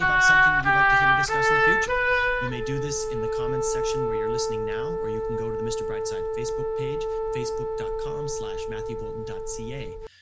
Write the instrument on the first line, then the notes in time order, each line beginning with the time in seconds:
oboe
0.00 F#4
0.64 G4
1.28 A4
1.88 B4
2.51 A4